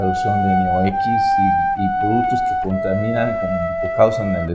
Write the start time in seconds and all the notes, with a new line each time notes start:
0.00 F#5
0.90 G5
1.75 F#5
2.69 E5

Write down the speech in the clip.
adopción de NOx y, y productos que contaminan o causan el